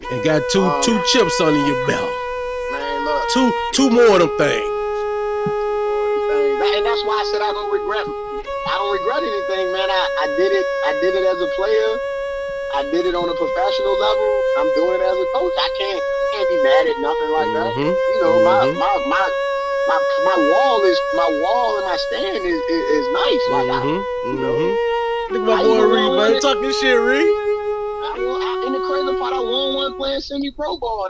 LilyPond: \new Staff \with { instrumentName = "violin" } { \time 4/4 \tempo 4 = 64 b'2. ais'4 | gis'1~ | gis'4 cis''2.~ | cis''2 c''2~ |
c''4 cis''8 c''8 ais'4 c''4 | cis''1 | b'2 ais'4 fis'4 | gis'2 fis'2 | }